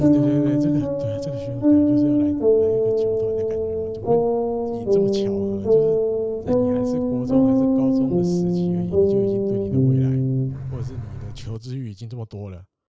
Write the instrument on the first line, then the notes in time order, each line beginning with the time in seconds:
tuba
0.00 D4
0.80 C#4
1.61 D4
2.40 A3
4.05 A#3
4.85 G3
5.64 A3
6.47 B3
7.29 C4
8.09 F3
8.91 G3
9.71 C3